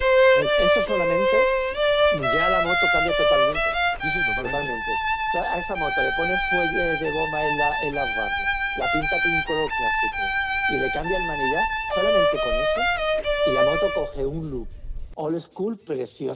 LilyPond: \new Staff \with { instrumentName = "violin" } { \time 4/4 \tempo 4 = 136 c''4 d''4 c''2 | d''4 e''4 f''4 d''4 | e''8 f''8 g''4 a''2~ | a''4 g''2. |
a''2 g''2 | f''8 g''4 ais''8 a''4 g''4~ | g''4 a''2 d''4 | dis''4 f''8 dis''8 d''2 | }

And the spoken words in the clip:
eh, eso solamente, ya la moto cambia totalmente. Sí, sí, totalmente. Totalmente. A esa moto le pones fuelle de goma en, la, en las barras, la pinta con un color clásico y le cambia el manillar, solamente con eso, y la moto coge un look old school precioso.